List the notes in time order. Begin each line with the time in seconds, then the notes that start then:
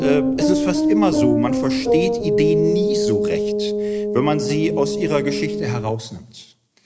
0.00 C4
0.39 D4
0.74 D#4
1.12 D4
1.46 C4
1.85 A#3
2.19 G#3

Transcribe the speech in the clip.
äh, es ist fast immer so, man versteht Ideen nie so recht, wenn man sie aus ihrer Geschichte herausnimmt,